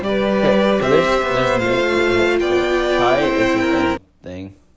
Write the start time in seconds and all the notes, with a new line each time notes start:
0.00 G3 G4 D5
0.08 B4
0.81 C4 C5 E5
1.22 B3
1.59 A3 F4 F5
2.39 B3 D5 G5
3.17 C4 E4 C5
3.59 A#4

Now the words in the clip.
Okay, so there's there's mean. Okay, so chai is its own thing.